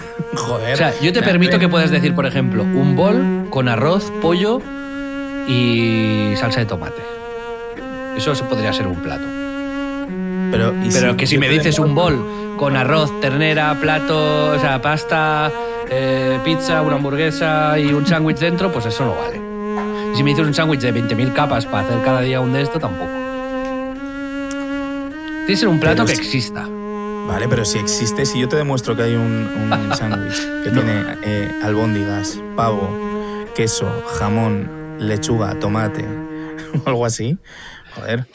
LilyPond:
\new Staff \with { instrumentName = "cello" } { \time 4/4 \tempo 4 = 52 ais4 f4 fis4 gis4 | cis'4 c'8. ais4 c'4 cis'16~ | cis'8. fis4 gis2 cis'16~ | cis'16 c'8 ais4 c'4 cis'4 ais16~ |
ais8. gis4 cis'4 c'8 ais8 c'16~ | c'8. cis'4 dis'4 gis4~ gis16~ | gis4 cis'4 d'4 dis'4 | gis4 ais4 dis2 | }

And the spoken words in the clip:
Joder. O sea, yo te permito que puedas decir, por ejemplo, un bol con arroz, pollo y salsa de tomate. Eso podría ser un plato. Pero, ¿y Pero que si me dices un bol con arroz, ternera, plato, o sea, pasta, eh, pizza, una hamburguesa y un sándwich dentro, pues eso no vale. Y si me dices un sándwich de 20.000 capas para hacer cada día un de esto, tampoco. Tiene que ser un plato Pero que exista. Vale, pero si existe, si yo te demuestro que hay un, un sándwich que No. tiene eh, albóndigas, pavo, queso, jamón, lechuga, tomate o algo así, joder.